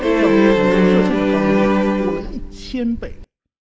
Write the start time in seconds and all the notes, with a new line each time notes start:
0.00 A3 E4 A4 C5
0.28 G3
0.55 F#3 D4
1.09 G3 G4 B4